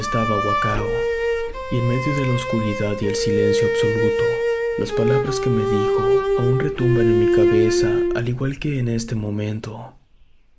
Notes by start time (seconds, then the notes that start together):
0.00 D5
0.77 A#4
1.53 C5
3.02 A#4
4.89 G#4
5.25 G4
6.77 F4